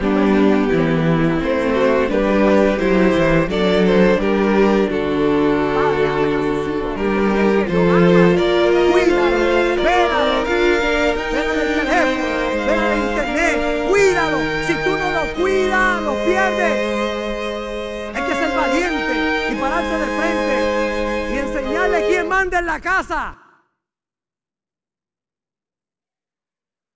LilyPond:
<<
  \new Staff \with { instrumentName = "violin" } { \time 4/4 \tempo 4 = 86 g'2 c''4 b'4 | c''4 d''8 c''8 ais'4 a'4~ | a'2 ais'4 c''4 | d''8 dis''8 f''4 d''4 f''4 |
g''2 f''2 | g''2 dis''2~ | dis''2 f''4 g''4 | gis''2. dis''4 | }
  \new Staff \with { instrumentName = "violin" } { \time 4/4 d'4 e'4. fis'8 g'4~ | g'4 a'4 g'4 fis'4~ | fis'2 g'4 a'4 | ais'4 c''4 ais'2~ |
ais'4 c''2 ais'4~ | ais'2 c''2~ | c''2 cis''8 c''8 ais'4 | c''1 | }
  \new Staff \with { instrumentName = "viola" } { \time 4/4 b2 c'4 d'4 | e'4 d'2.~ | d'2. f'4~ | f'2~ f'8 dis'8 f'8 d'8 |
dis'2. d'4 | dis'2. gis'4~ | gis'2. dis'4~ | dis'2. gis'4 | }
  \new Staff \with { instrumentName = "cello" } { \time 4/4 g4 e4 a4 g4 | fis8 e8 fis4 g4 d4~ | d2 g4 f4 | ais4 a4 ais8 c'8 d'8 ais8 |
dis'8 d'8 c'8 ais8 gis4 ais4 | dis2 gis2~ | gis2 cis'4 dis'4 | gis1 | }
>>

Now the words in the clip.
lo beses, ella quiere que la beses. Lo que pasa es que no lo sabe, un día se va a enterar. Padres, amen a sus hijos, aunque te digan que no, ámalo, cuídalo, vélalo. Vélale el teléfono, vélale el internet, cuídalo. Si tú no lo cuidas, los pierdes. Hay que ser valiente y pararse de frente y enseñarle quién manda en la casa.